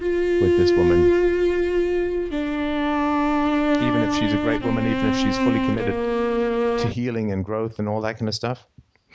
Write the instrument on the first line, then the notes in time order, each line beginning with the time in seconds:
viola
0.00 F4
2.30 D4
4.61 C4
5.78 A#3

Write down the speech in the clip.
with this woman. Even if she's a great woman, even if she's fully committed to healing and growth and all that kind of stuff,